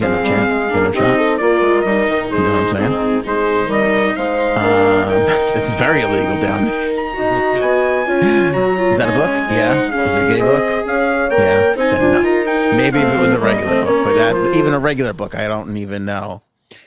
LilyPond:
<<
  \new Staff \with { instrumentName = "trumpet" } { \time 4/4 \tempo 4 = 130 f''2 dis''4 d''4 | dis''4 c''4 gis'4 c''4 | dis''4 f''2 g''4~ | g''2. ais''4~ |
ais''8 gis''2 ais''4 gis''8~ | gis''4 fis''8 f''4 dis''4 f''8~ | f''8 g''4 gis''4 ais''8 g''4 | f''4 dis''4 cis''4 c''4 | }
  \new Staff \with { instrumentName = "horn" } { \time 4/4 gis'2 g'8 a'8 ais'4~ | ais'4 gis'4 dis'4 gis'4 | ais'4 c''4 ais'2~ | ais'2.~ ais'8 dis''8~ |
dis''4. cis''2~ cis''8~ | cis''8 c''4 gis'2 cis''8~ | cis''4. c''4 ais'4. | c''8 a'8 ais'8 c''8 ais'4. a'8 | }
  \new Staff \with { instrumentName = "viola" } { \time 4/4 c'4. d'8 dis'4 f'4 | dis'2 c'4 dis'4~ | dis'2 d'4 dis'4~ | dis'2.~ dis'8 fis'8~ |
fis'4. f'4 fis'8 f'8 dis'8 | cis'8 dis'4 cis'4 gis'4.~ | gis'8 ais'4 dis'8 f'4 dis'4 | c'4 ais8 c'8 cis'8 dis'8 f'4 | }
  \new Staff \with { instrumentName = "bassoon" } { \time 4/4 f8 g8 gis8 ais8 c'4 ais8 gis8 | g8 dis8 gis4 gis,4 gis4 | g4 gis4 ais4 dis4~ | dis2.~ dis8 dis'8~ |
dis'8 b4 cis'4 fis4 gis8~ | gis4. cis4 c'4 cis'8~ | cis'8 ais4 c'8 d'8 dis'4. | a8 f8 g8 a8 ais4 f4 | }
>>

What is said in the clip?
got no chance. You got no shot. yeah, You know what I'm saying? yeah, Um, that's very illegal down there. yeah. Is that a book? Yeah. Is it a gay book? Yeah. Then no. Maybe if it was a regular book, but that, even a regular book, I don't even know.